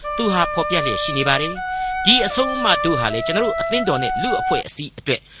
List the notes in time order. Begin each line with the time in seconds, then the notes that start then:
0.02 D5
1.55 F#5
2.29 D5
3.08 E5
3.84 F#5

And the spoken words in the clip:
သူဟာဖော်ပြလျက်ရှိနေပါတယ်ဒီအဆုံးအမတို့ဟာလေကျွန်တော်တို့အသင်းတော်နဲ့လူအဖွဲ့အစည်းအတွက်